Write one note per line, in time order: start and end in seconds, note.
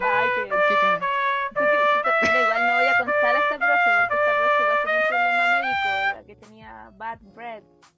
0.00 0.48 B4
0.50 1.00 D5
1.00 1.51 C#5
1.55 2.03 D5
2.03 2.54 E5
2.54 3.05 F5
3.06 3.57 D5
3.60 4.09 F5
4.09 4.86 D5
4.86 5.11 D#5
5.11 5.62 F5
5.62 6.13 G5